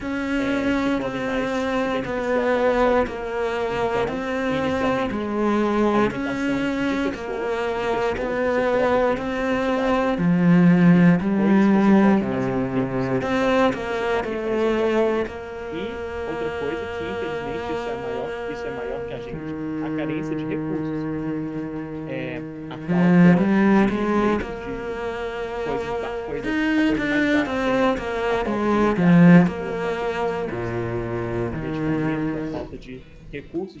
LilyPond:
\new Staff \with { instrumentName = "cello" } { \time 4/4 \tempo 4 = 59 cis'4 c'4 b4 ais4 | c'4 gis4 cis'4 ais4 | b4 c'4 f4 g4 | c4 c'8 ais8 a4 ais4~ |
ais2. dis4~ | dis2~ dis8 f8 g8 gis8 | ais2 dis'8 d'8 c'8 ais8 | gis8 f8 ais4 ais,4 dis4 | }